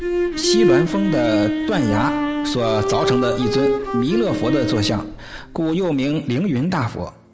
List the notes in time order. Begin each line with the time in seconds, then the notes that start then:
0.00 F4
0.32 D#4
0.43 F4
0.86 D#4
1.71 D4
2.59 G4
3.39 G#4
3.85 G4
4.09 F4
4.25 D#4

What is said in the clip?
西峦峰的断崖。所凿成的一尊弥勒佛的坐像，故又名凌云大佛。